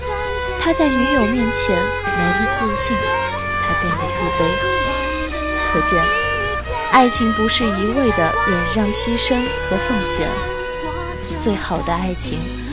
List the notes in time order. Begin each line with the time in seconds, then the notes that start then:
0.00 B4
0.69 C5
1.37 B4
2.02 G4
2.67 C5
3.31 D5
3.98 C5
5.30 D5
6.64 D#5
7.95 D5
8.78 B4